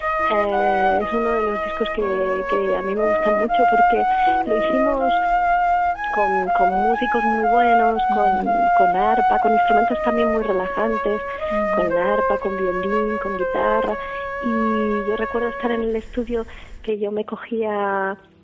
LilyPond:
\new Staff \with { instrumentName = "flute" } { \time 4/4 \tempo 4 = 121 dis''4 fis''4 dis''2 | cis''2 dis''4 f''4 | fis''4 dis''4 f''2 | gis''4 f''8 fis''8 gis''4 f''4 |
fis''4 f''4 fis''4 f''4 | dis''4 cis''2 dis''4 | c''4 cis''2 c''4 | cis''1 | }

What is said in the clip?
eh, es uno de los discos que, que a mí me gusta mucho porque lo hicimos con, con músicos muy buenos, con, con arpa, con instrumentos también muy relajantes, con la arpa, con violín, con guitarra. Y yo recuerdo estar en el estudio que yo me cogía